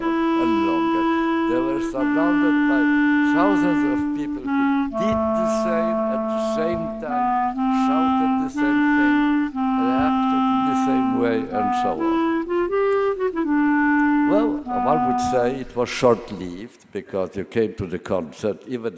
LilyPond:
\new Staff \with { instrumentName = "clarinet" } { \time 4/4 \tempo 4 = 123 e'1 | d'1~ | d'4 cis'4 a2~ | a2~ a8 b4 c'8~ |
c'4. d'2 c'8~ | c'2.~ c'8 b8~ | b8 e'4 f'8 g'4 fis'16 e'16 d'8~ | d'2 b2 | }